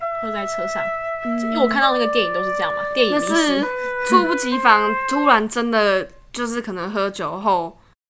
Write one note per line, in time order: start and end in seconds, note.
0.00 1.80 E5
1.80 3.61 D5
3.61 4.51 B4
4.51 5.42 C5